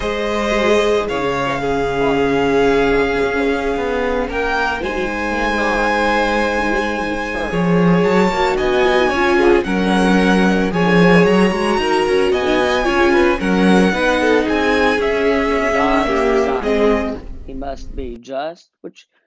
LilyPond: <<
  \new Staff \with { instrumentName = "violin" } { \time 4/4 \tempo 4 = 112 dis''2 f''2~ | f''1 | g''4 gis''2.~ | gis''2. a''4 |
gis''2 fis''2 | gis''4 ais''2 gis''4~ | gis''4 fis''2 gis''4 | e''2. dis''4 | }
  \new Staff \with { instrumentName = "violin" } { \time 4/4 c''2 cis''4 gis'4~ | gis'1 | ais'4 c''2.~ | c''2 cis''2 |
dis''4 cis''8 gis'8 ais'2 | cis''2 ais'4 dis''4 | cis''8 b'8 ais'4 b'8 a'8 gis'4~ | gis'2 g'4 gis'4 | }
  \new Staff \with { instrumentName = "viola" } { \time 4/4 gis'2. cis'4~ | cis'1~ | cis'4 dis'2.~ | dis'2 gis'4. fis'8~ |
fis'4 f'4 cis'2 | gis'4. fis'2~ fis'8 | f'4 cis'4 dis'2 | cis'2 ais4 c'4 | }
  \new Staff \with { instrumentName = "cello" } { \time 4/4 gis2 cis2~ | cis2 cis'4 b4 | ais4 gis2.~ | gis2 f4 fis8 ais8 |
b4 cis'4 fis2 | f4 fis8 gis8 dis'8 cis'8 b4 | cis'4 fis4 b4 c'4 | cis'2. gis4 | }
>>